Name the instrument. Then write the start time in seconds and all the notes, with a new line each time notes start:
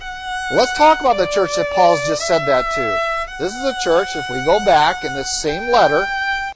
violin
0.00 F#5
1.11 D5
2.19 E5
3.27 F#5
5.47 G5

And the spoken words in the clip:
Let's talk about the church that Paul's just said that to. This is a church, if we go back in this same letter